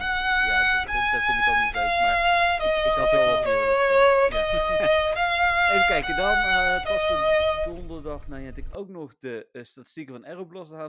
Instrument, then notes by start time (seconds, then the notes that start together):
violin
0.00 F#5
0.87 G#5
1.73 F5
2.59 D#5
3.45 C#5
4.31 D#5
5.15 F5
6.03 F#5
6.85 D#5